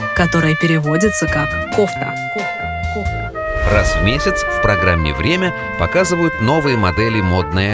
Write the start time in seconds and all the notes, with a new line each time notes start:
0.00 D5
0.85 D#5
1.66 F5
3.34 D#5
4.17 D5
4.98 C5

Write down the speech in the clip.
которое переводится как «кофта». кофта, кофта. Раз в месяц в программе «Время» показывают новые модели модной